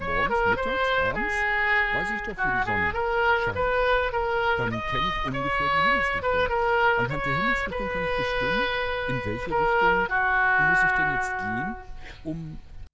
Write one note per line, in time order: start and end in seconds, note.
0.00 0.29 C#5
0.29 0.56 A#4
0.56 1.14 C5
1.14 2.33 G#4
2.37 2.65 F#4
2.65 2.93 G#4
2.93 3.52 A#4
3.55 4.12 B4
4.12 4.71 A#4
4.71 5.30 D#5
5.33 6.22 C#5
6.22 6.49 B4
6.49 7.08 A#4
7.09 7.68 C#5
7.70 9.48 B4
9.50 10.09 A#4
10.09 11.87 F#4